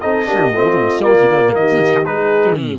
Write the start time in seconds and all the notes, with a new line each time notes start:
0.00 C4 D#4 A4 D#5
0.25 A#3 D4 G4
0.52 A3 C4 F4
1.02 A#3 D5
1.54 D#3 G4 D#5
2.05 G#3 D#4 G#4 B4